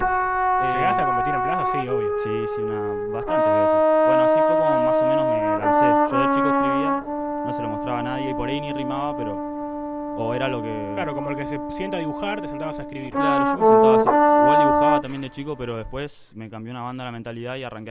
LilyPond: \new Staff \with { instrumentName = "trombone" } { \time 4/4 \tempo 4 = 128 fis'1 | gis'2. dis'4~ | dis'1 | d'4 cis'2 d'4~ |
d'1~ | d'1~ | d'1 | cis'4 a4 d'2 | }